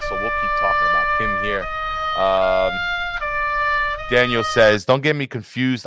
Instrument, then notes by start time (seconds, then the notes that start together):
oboe
0.00 D5
1.60 D#5
2.40 F5
3.20 D5
3.97 D#5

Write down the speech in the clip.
So we'll keep talking about Kim here. Um, Daniel says, "Don't get me confused.